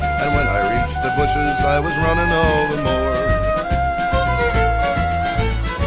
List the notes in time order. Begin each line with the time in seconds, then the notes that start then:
0.00 F5
0.92 F#5
1.81 G#5
2.73 D#5
3.62 F5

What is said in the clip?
and when I reached the bushes, I was running all the more.